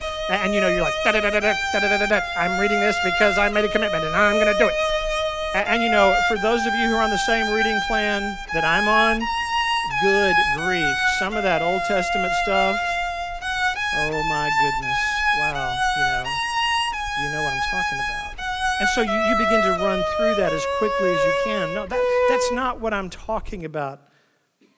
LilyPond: \new Staff \with { instrumentName = "violin" } { \time 4/4 \tempo 4 = 85 dis''2 g''4 f''4~ | f''4 dis''2. | f''4 g''2. | gis''4 ais''4 gis''4 fis''4 |
f''2. fis''8 gis''8 | a''4 gis''4 fis''4 ais''4 | gis''2 fis''4 e''4 | dis''4 cis''2 b'4 | }